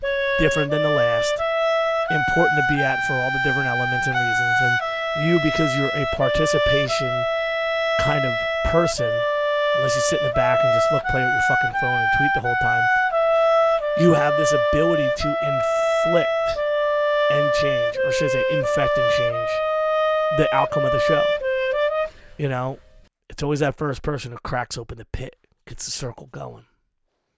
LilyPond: \new Staff \with { instrumentName = "clarinet" } { \time 4/4 \tempo 4 = 87 cis''4 d''4 e''4 fis''4 | g''2 fis''4 e''4~ | e''4 d''4 e''2~ | e''4 d''2 e''4 |
fis''4 g''4 fis''4 e''4 | d''2 e''2 | d''2 c''4 d''4 | dis''2 d''4 c''8 d''16 dis''16 | }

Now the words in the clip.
different than the last. Important to be at for all the different elements and reasons. And you, because you're a participation kind of person, unless you sit in the back and just look, play with your fucking phone and tweet the whole time, you have this ability to inflict and change, or should I say, infect and change the outcome of the show. You know, it's always that first person who cracks open the pit gets the circle going.